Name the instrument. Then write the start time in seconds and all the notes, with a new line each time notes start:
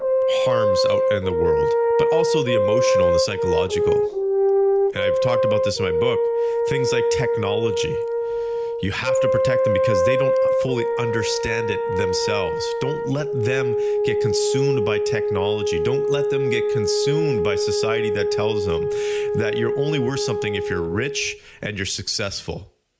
horn
0.00 C5
1.22 A#4
2.45 C5
3.29 A#4
3.68 G#4
4.12 G4
4.94 C5
5.76 A#4
9.03 C5
10.67 A#4
13.17 G#4